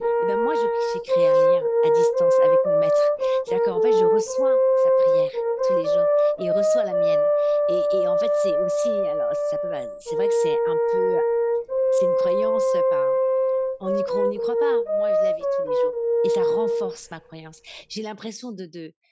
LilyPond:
\new Staff \with { instrumentName = "horn" } { \time 4/4 \tempo 4 = 113 ais'2 c''4 ais'4 | c''4 d''4 c''8 ais'8 a'4 | c''2 ais'8 c''8 d''4 | dis''4 d''2.~ |
d''2. ais'4~ | ais'2 c''2~ | c''2 cis''8 b'8 ais'4 | dis''4 cis''8 b'8 ais'2 | }